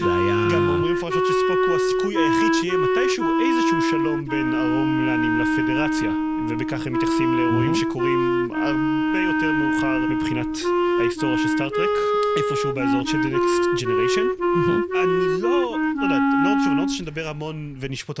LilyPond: \new Staff \with { instrumentName = "clarinet" } { \time 4/4 \tempo 4 = 113 f'2 fis'2 | e'4 fis'4 e'2 | dis'1~ | dis'4 e'2 f'4 |
dis'1 | f'4 dis'4 gis'2 | cis'8 dis'8 f'4 fis'4 f'4 | fis'4 f'8 dis'8 cis'2 | }